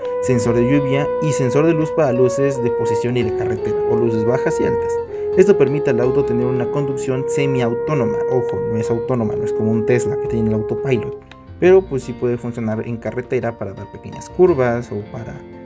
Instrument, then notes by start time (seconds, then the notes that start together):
horn
0.00 B4
2.06 C#5
2.54 A#4
3.07 F#4
3.58 G#4
4.05 A#4
5.08 G#4
7.12 A#4
9.18 G#4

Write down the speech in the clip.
sensor de lluvia y sensor de luz para luces de posición y de carretera o luces bajas y altas. Esto permite al auto tener una conducción semiautónoma. Ojo, no es autónoma, no es como un Tesla que tiene el autopilot. Pero pues sí puede funcionar en carretera para dar pequeñas curvas o para